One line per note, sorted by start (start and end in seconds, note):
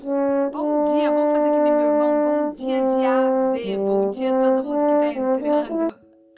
0.00 0.51 C#4
0.52 2.57 D4
2.59 3.61 C4
3.63 4.14 G3
4.14 4.63 C4
4.63 5.14 D4
5.14 5.39 C4
5.40 5.65 D4
5.69 5.90 E4